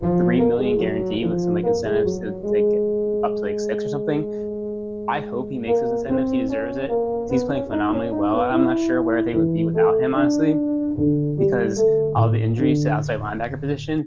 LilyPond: \new Staff \with { instrumentName = "tuba" } { \time 4/4 \tempo 4 = 148 f4 ais8 gis8 fis4 f4 | ais8 gis8 fis4 gis2~ | gis1~ | gis2 ais4 c'4 |
cis'4 ais4 b8 cis'8 dis'8 cis'8 | dis'8 b8 e'2 e4 | a4 d'2 d4 | g4 a4 a,4 d4 | }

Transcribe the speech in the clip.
three million guarantee with some like incentives to like up to like six or something. I hope he makes those incentives. He deserves it. He's playing phenomenally well. I'm not sure where they would be without him, honestly, because all the injuries to outside linebacker position.